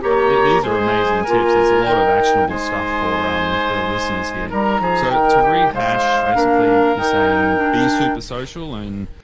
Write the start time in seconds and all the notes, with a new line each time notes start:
0.00 A#3 G4 C#5 A#5
0.62 G#3 G#4 C5 G#5
1.23 A#3 F4 A#4
1.85 D#3 D#4 G5
2.47 G#3 C5 G#5
4.49 G3 A#4 A#5
4.80 F3 G#4
5.10 D#3 A#4 G5
5.42 G4
5.72 G#3 C5 F5
6.34 A#3 D4 A#4
6.95 D#3 D#4 G5
7.56 D4